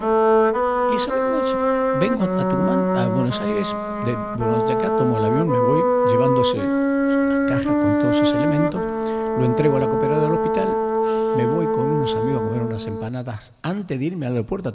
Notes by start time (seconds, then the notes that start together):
0.00 A3
0.52 B3
1.09 C4
2.18 F#3
3.28 G#3
4.38 A3
5.45 B3
6.55 C#4
7.63 D4
8.73 A3